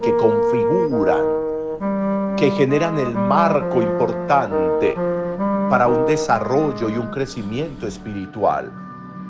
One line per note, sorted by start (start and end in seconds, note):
0.00 0.89 A#3
0.89 1.78 D#3
1.79 2.67 G3
2.67 3.11 G#3
3.13 3.58 G3
3.59 4.48 F3
4.49 4.93 D#3
4.94 5.37 F3
5.37 5.82 G3
5.83 6.27 D#3
6.27 7.16 G#3